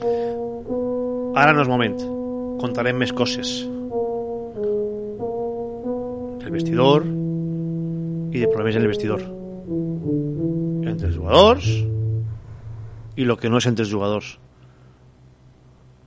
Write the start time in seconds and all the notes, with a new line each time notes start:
0.00 A#3
0.68 B3
3.90 A#3
4.54 G#3
5.19 A#3
5.82 B3
6.47 E3
8.39 A3
8.74 G#3
9.06 F#3
9.67 E3
10.04 D3
10.36 E3
11.00 E2
11.63 A2